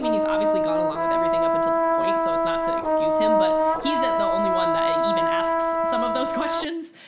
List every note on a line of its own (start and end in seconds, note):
0.00 0.94 D#4
0.94 2.83 E4
2.83 3.78 D#4
3.78 6.64 E4